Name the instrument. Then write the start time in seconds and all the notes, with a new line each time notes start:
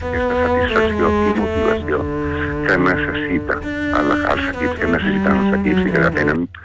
cello
0.01 B3
0.69 A3
0.89 G#3
1.39 A3
1.80 D3
3.62 D4
4.31 C#4
4.54 B3
4.77 A3
5.01 G3
5.65 F#3
5.90 E3
6.12 D3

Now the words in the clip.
aquesta satisfacció i motivació que necessita el, els equips, que necessiten els equips i que depenen